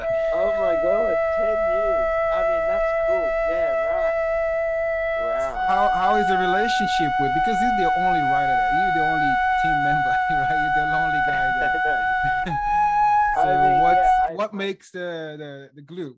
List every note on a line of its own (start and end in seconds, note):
0.00 5.53 E5
5.53 12.45 F#5
12.47 13.34 G#5
13.34 14.27 F#5